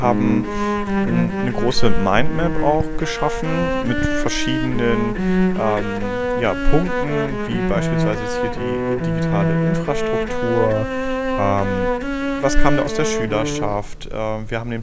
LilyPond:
\new Staff \with { instrumentName = "cello" } { \time 4/4 \tempo 4 = 140 gis,4 gis4 g8 f8 g8 gis8 | ais4 dis2 ais4 | c'4 d'4 dis'4 gis4 | fis4 gis8 ais8 b4 cis'4 |
b8 a8 gis8 fis8 e4 b4 | b,4 e2 a4 | b4 c'2 b4 | cis'4 d'4 a4 d4 | }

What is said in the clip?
haben eine große Mindmap auch geschaffen mit verschiedenen ähm, ja, Punkten, wie beispielsweise jetzt hier die digitale Infrastruktur. Ähm, was kam da aus der Schülerschaft? Äh, wir haben den